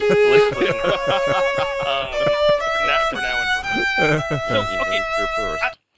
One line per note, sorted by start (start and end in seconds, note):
0.00 0.52 G#4
0.52 2.09 C#5
2.12 2.60 D5
2.60 3.12 E5
3.15 3.63 F#5
3.63 4.15 G5
4.17 5.74 E5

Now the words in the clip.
List, listeners. um, for, now, for now and for So, You heard okay. here first. I-